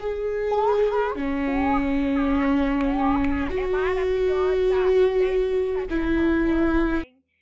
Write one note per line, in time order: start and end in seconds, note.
0.00 1.16 G#4
1.16 3.50 C#4
3.50 5.85 F#4
5.90 7.04 E4